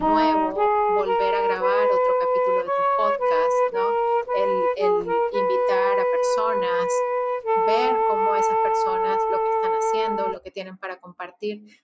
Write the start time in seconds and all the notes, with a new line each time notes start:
0.00 D#4
0.55 G#4
1.04 A#4
1.59 B4
2.64 C#5
3.18 B4
3.71 A#4
4.26 B4
4.76 G#4
5.04 A#4
5.31 B4
7.43 A4